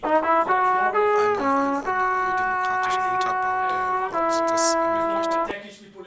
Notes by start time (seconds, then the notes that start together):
0.04 D#4
0.23 E4
0.47 F#4
0.93 G#4
1.38 C#4
1.85 F#4
4.12 E4